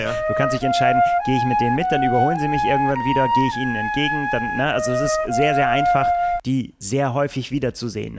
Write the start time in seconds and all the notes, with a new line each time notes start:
0.00 D#5
0.60 F5
1.19 G#5
1.78 F#5
2.34 G#5
2.94 A#5
3.51 G#5
4.68 D#5
5.27 F5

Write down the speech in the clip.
Ja, ja. Du kannst dich entscheiden, gehe ich mit denen mit, dann überholen sie mich irgendwann wieder, gehe ich ihnen entgegen, dann, ne, also es ist sehr, sehr einfach, die sehr häufig wiederzusehen.